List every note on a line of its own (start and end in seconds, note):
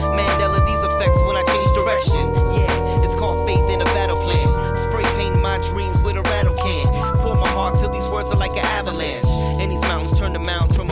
0.00 1.03 D5
1.03 2.06 C5
2.07 6.19 A#4
6.19 10.84 B4